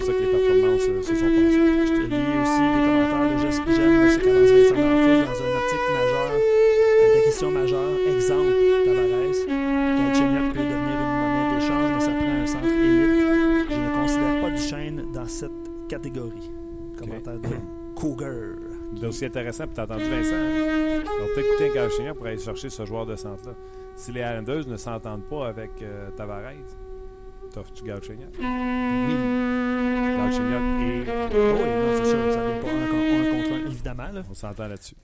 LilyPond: \new Staff \with { instrumentName = "viola" } { \time 4/4 \tempo 4 = 57 fis'4 e'4 d'4. e'8 | fis'8 d'8 b'4 a'4 fis'4~ | fis'4 cis'4 d'2 | e'4 d'4 e'2~ |
e'2. dis'4 | gis'4 fis'2.~ | fis'2. b4~ | b4. ais16 gis16 ais4 dis'4 | }